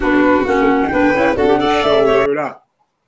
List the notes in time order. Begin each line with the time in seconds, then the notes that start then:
0.00 B3 D4 F#4 B4
0.44 A#3 C#4 F#5
0.88 B3 D4 B4 G5
1.13 C#4 E4
1.35 D4 F#4 A4 F#5
1.47 G4
1.58 A4 D5
1.82 A3 E5
2.05 G4 C#5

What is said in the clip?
Thankful, so thankful to have you on the show. Word up.